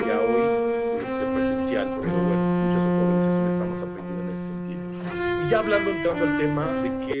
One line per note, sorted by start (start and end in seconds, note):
0.00 1.02 A#3
1.02 2.03 C4
2.04 5.09 F3
5.10 5.59 F4
5.59 6.10 E4
6.12 6.60 D4
6.60 7.11 C4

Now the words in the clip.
ya hoy este, presencial, pero bueno, muchas organizaciones estamos aprendiendo en ese sentido. Y ya hablando, entrando al tema de qué